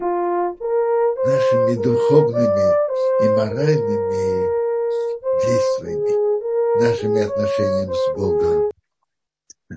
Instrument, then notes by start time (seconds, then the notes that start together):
horn
0.00 F4
0.60 A#4
1.16 C5
1.76 A#4
2.32 D5
2.88 C5
3.47 A#4
5.22 C5
5.84 G#4
6.40 A#4
6.98 G#4
7.27 C#5
7.87 C5
8.14 G#4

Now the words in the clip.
нашими духовными и моральными действиями, нашими отношениями с Богом,